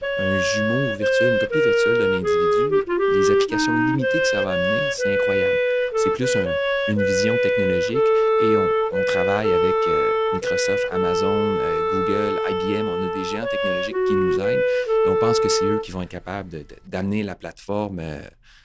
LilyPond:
\new Staff \with { instrumentName = "clarinet" } { \time 4/4 \tempo 4 = 121 cis''2 c''4 ais'4~ | ais'8 gis'4 g'16 f'16 g'4 dis'4 | c''4 cis''4 b'2 | a'8 b'8 cis''4 b'2 |
a'2 b'4 a'4~ | a'4 b'4 a'2~ | a'2. cis''4 | fis'4 b'4 a'2 | }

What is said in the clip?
un jumeau virtuel, une copie virtuelle d'un individu, les applications limitées que ça va amener, c'est incroyable. C'est plus un- une vision technologique et on, on travaille avec euh, Microsoft, Amazon, euh, Google, IBM. On a des géants technologiques qui nous aident et on pense que c'est eux qui vont être capables d'amener la plateforme euh,